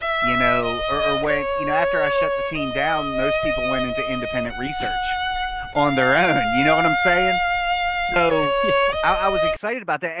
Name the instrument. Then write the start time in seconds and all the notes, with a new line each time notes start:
violin
0.01 E5
0.62 D#5
1.27 C#5
2.54 D#5
4.49 F#5
5.74 F5
8.30 C#5
8.92 D#5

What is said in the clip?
you know, or, or went, you know, after I shut the team down, most people went into independent research on their own. You know what I'm saying? So yeah. I, I was excited about that.